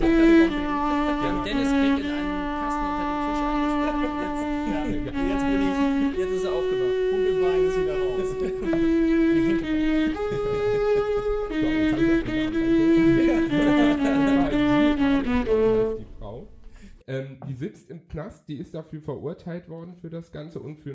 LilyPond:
\new Staff \with { instrumentName = "viola" } { \time 4/4 \tempo 4 = 120 e'4 d'2 cis'4 | d'1~ | d'2~ d'16 cis'4.~ cis'16~ | cis'16 fis'2.~ fis'8.~ |
fis'4~ fis'16 e'2 dis'8.~ | dis'16 gis'2~ gis'8. dis'4 | e'8 dis'8 e'2 d'4 | cis'4 d'4 cis'8 b8 a4 | }